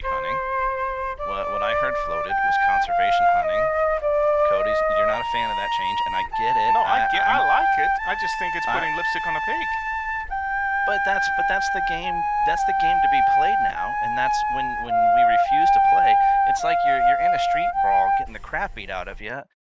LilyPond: \new Staff \with { instrumentName = "flute" } { \time 4/4 \tempo 4 = 105 c''2 d''2 | g''4 f''4 dis''4 d''4 | dis''4 ais''2 a''4 | g''2 a''2~ |
a''2 g''2~ | g''4 gis''4 g''2 | gis''2 f''4 g''4~ | g''4 f''2 g''4 | }